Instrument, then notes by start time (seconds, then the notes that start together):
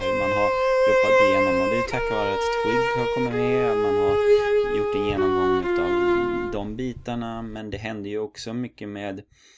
violin
0.00 C5
1.90 A#4
3.31 G#4
5.16 F#4
5.63 F4